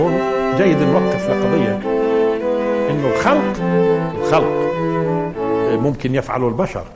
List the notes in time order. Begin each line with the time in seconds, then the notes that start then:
0.00 C4 G4 E5
0.61 F#3 A4 D5
1.21 G3 B3 G4
1.79 A3 C4 E4 A4
2.37 G#3 B3 B4
2.97 A3 C5
3.25 G3 B3 B4
3.54 F3 C4 A4
3.87 E3
4.14 D3 F4 B4
4.73 E3 E4 G#4
5.02 D4
5.31 A2 C#4 E4 A4